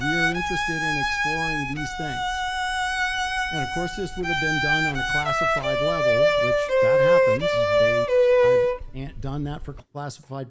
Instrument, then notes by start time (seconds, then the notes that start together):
violin
0.00 F#5
0.34 G#5
1.76 F#5
4.22 G5
4.94 F#5
5.25 E5
5.63 D5
6.68 C5
7.40 D5
8.07 B4